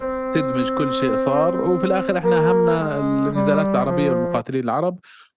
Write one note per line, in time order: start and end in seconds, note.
0.00 2.20 C4
2.22 2.78 A#3
2.78 3.33 G#3
3.33 3.86 G3
3.86 4.41 F3